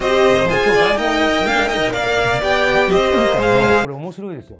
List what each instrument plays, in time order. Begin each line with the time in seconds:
0.00 cello C4, viola G4, violin C5 D#5
0.48 cello F4, viola G#4, violin G#5
0.74 violin D5
0.95 cello D#4, viola A#4, violin D#5 G5
1.46 cello D4, violin F5
1.67 cello D#4, violin D#5
1.92 cello A#3, violin D5 F5
2.40 cello B3, viola G4, violin G5
2.91 cello C4, violin C5 D#5
3.13 cello A#3
3.37 cello G#3, viola G#4, violin F5